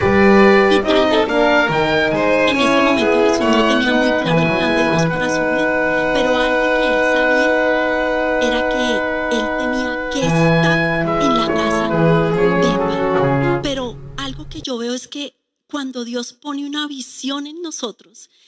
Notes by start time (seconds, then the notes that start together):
0.00 G3 G4 B4 D5
0.83 C4 D#4 G4 D#5
1.10 A4
1.26 A#3 D4 A#4 F5
1.69 D#3 D#4 G5
2.10 G#3 C5 G#5
2.54 C#4 E4 C#5
2.99 B3 G#4
3.40 A3 C#5 F#5
3.82 B3 D#4 B4
4.24 E3 E4 G#5
4.47 F#3
4.66 G#3
4.92 E3
5.09 B3 D#4 F#5
10.20 E3 E4 G#5
11.04 G#3 E5
11.47 A3 C#5
11.69 A4
11.89 E3 G#4 B4
12.32 F3 C#4 C#5
12.72 F#3
12.79 A4
12.96 F#4
13.18 C#3 G#4
13.42 F4